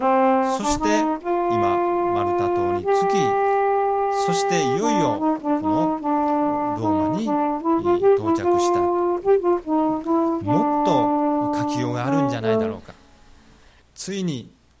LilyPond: \new Staff \with { instrumentName = "saxophone" } { \time 4/4 \tempo 4 = 150 c'4. d'8 dis'4 f'4~ | f'2. g'4~ | g'1 | d'4 dis'8 d'8 dis'4 d'4~ |
d'4 dis'4 d'4 e'8 f'8 | g'8 e'8 f'2 g'8 f'8 | dis'4 e'4 d'2~ | d'2 cis'4 a4 | }